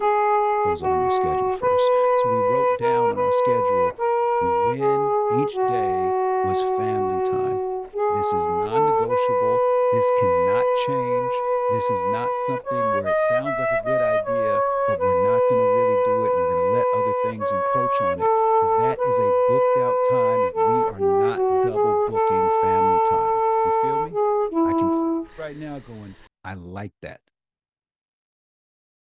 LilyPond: \new Staff \with { instrumentName = "saxophone" } { \time 4/4 \tempo 4 = 76 gis'4 fis'4 b'4. ais'8 | b'4 ais'4 gis'4 fis'4~ | fis'2 gis'4 a'8 b'8~ | b'1 |
cis''8 dis''8 e''8 dis''8 cis''4 b'4~ | b'2 cis''4 a'4 | b'2 a'8 g'8 fis'8 gis'8 | a'2~ a'8 gis'8 e'4 | }